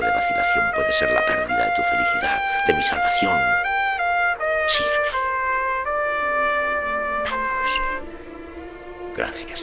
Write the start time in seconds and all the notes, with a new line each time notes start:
0.00 F5
0.72 D#5
1.48 F5
2.21 G5
2.95 F5
3.64 G5
3.98 F5
4.39 D#5
4.74 D5
5.13 C5
5.85 D5
7.30 C5